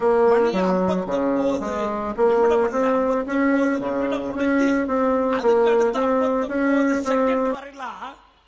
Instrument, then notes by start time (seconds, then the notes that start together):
bassoon
0.00 A#3
0.52 F#3
1.06 C#3
1.60 G#3
2.16 A#3
2.71 C4
3.26 C#4
3.79 C#3
4.34 C#4
4.87 C4
5.42 A#3
5.93 C4
6.48 C#4
7.04 C4